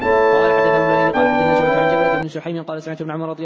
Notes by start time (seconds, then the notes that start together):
0.00 A3 E4 C#5 A5
1.12 B3 D4 B4 G5
1.65 C#4 E4